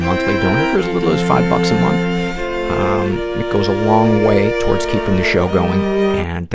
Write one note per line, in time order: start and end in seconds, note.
0.00 0.79 C4
0.00 0.79 E4
0.00 0.39 C5
0.00 0.78 G5
0.39 0.78 A#4
0.78 2.36 F3
0.78 2.35 C4
0.78 2.34 A4
0.78 3.12 F5
2.35 3.14 A3
2.35 5.47 F4
2.35 3.10 C5
3.10 4.68 A#3
3.10 6.21 A#4
3.10 5.46 D5
4.68 5.46 A3
5.46 6.24 G3
5.46 6.24 G4
5.46 6.24 D#5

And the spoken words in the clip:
monthly donor for as little as five bucks a month. Um, it goes a long way towards keeping the show going, and